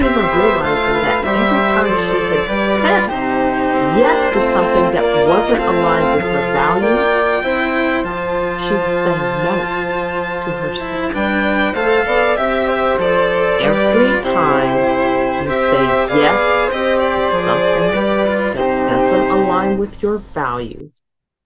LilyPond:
<<
  \new Staff \with { instrumentName = "violin" } { \time 4/4 \tempo 4 = 97 e''4 f''4 e''4 d''4~ | d''4 c''2. | d''8 dis''8 f''2 g''4~ | g''4 a''2.~ |
a''2 g''4 f''4 | e''4 d''2 c''4~ | c''4 e''4 f''4 dis''8 d''8~ | d''2 c''2 | }
  \new Staff \with { instrumentName = "flute" } { \time 4/4 c''4. b'8 c''2 | b'4 g'2 f'4~ | f'2 a'4 d''4 | c''1~ |
c''2 b'4 c''8 d''8 | e''8 c''4. b'4 g'4~ | g'4 c''4 d''4 c''4~ | c''4 b'4 g'2 | }
  \new Staff \with { instrumentName = "cello" } { \time 4/4 g'4 f'4 g'4 a'4 | g'8 f'8 dis'4. d'8 c'4 | ais4 c'4 f'2 | e'4 f'2.~ |
f'4. e'8 d'4 a'4 | g'4 a'4 g'8 f'8 e'4~ | e'4 g'4 gis'4 g'4 | gis'4 g'8 f'8 dis'2 | }
  \new Staff \with { instrumentName = "bassoon" } { \time 4/4 c'8 b8 a4 g4 f4 | g4 c4 c'8 ais8 a4 | ais4 a4 f4 ais4 | c'4 f2.~ |
f2 g4 a8 b8 | c'4 f4 g4 c4~ | c4 c'4 b4 c'4 | f4 g4 c2 | }
>>